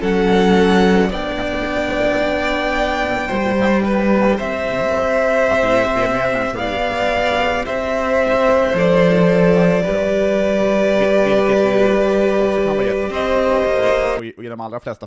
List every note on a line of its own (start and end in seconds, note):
0.00 1.10 F#3
0.00 1.11 C#4
0.00 1.09 A4
0.00 1.11 F#5
1.10 3.28 B3
1.10 3.28 D4
1.10 3.27 D5
1.10 4.39 G5
3.27 4.39 G3
3.27 8.72 G4
3.27 3.82 C5
3.84 4.36 B4
4.36 6.55 C4
4.36 6.54 C5
4.36 6.56 E5
6.55 7.64 B3
6.55 7.65 D5
6.55 7.65 F5
7.65 8.73 C4
7.65 9.82 C5
7.65 8.75 E5
8.72 9.82 F3
8.72 9.81 A4
8.72 13.13 D5
9.82 13.09 G3
9.82 14.19 G4
9.82 13.09 B4
13.09 13.64 C4
13.09 14.19 C5
13.09 14.19 D#5
13.65 14.19 A#3